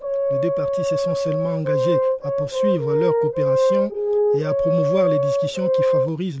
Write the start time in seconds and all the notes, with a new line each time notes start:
0.00 C#5
1.63 C5
2.20 C#5
2.51 C5
2.78 A#4
3.33 C5
3.89 G#4
4.41 C#5
5.53 C5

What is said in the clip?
Les deux parties se sont seulement engagés à poursuivre leur coopération et à promouvoir les discussions qui favorisent